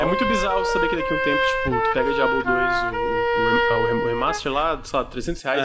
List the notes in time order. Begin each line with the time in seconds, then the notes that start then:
0.00 C5
0.49 A#4
0.98 C5
1.71 A4
1.96 A#4
2.44 F4
2.92 A#4
4.26 G#4